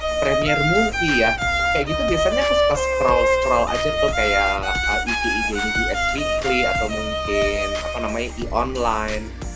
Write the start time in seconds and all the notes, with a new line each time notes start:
0.00 D#5
0.45 F5
0.92 G5
1.38 F5
1.86 D#5
2.32 D5
2.75 C5
3.67 D#5
4.12 F5
4.62 F#5
5.06 G#5
5.54 F#5
5.94 F5
6.17 D#5
6.44 F5
6.88 D#5